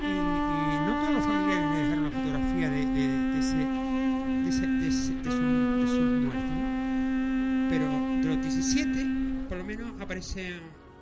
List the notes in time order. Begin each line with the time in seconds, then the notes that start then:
0.00 D4
2.12 C4
5.24 B3
6.32 C4